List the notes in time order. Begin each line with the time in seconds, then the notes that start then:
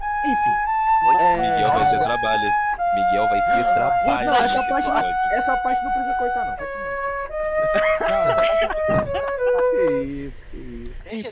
0.00 G#5
0.66 A5
1.36 F#5
2.05 G#5
2.77 F5
4.17 F#5
6.58 C#5
7.28 D#5
7.99 E5
8.70 D#5
9.04 C#5
9.37 B4